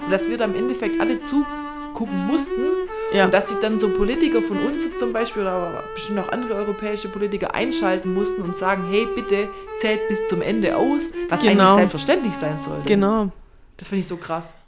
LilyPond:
\new Staff \with { instrumentName = "viola" } { \time 4/4 \tempo 4 = 146 d'8 e'8 fis'4 e'4 d'4~ | d'4 cis'4 fis'4 a'4~ | a'8 g'8 fis'4 e'4 d'8 e'8 | fis'8 g'8 a'2.~ |
a'2~ a'8 e'4 fis'8~ | fis'8 g'2. a'8~ | a'4. e'4. f'8 d'8 | b8 e'16 d'16 cis'2. | }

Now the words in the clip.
Und dass wir da im Endeffekt alle zugucken mussten ja. und dass sich dann so Politiker von uns zum Beispiel oder bestimmt auch andere europäische Politiker einschalten mussten und sagen, hey, bitte zählt bis zum Ende aus, was Genau. eigentlich selbstverständlich sein sollte. genau. Das finde ich so krass.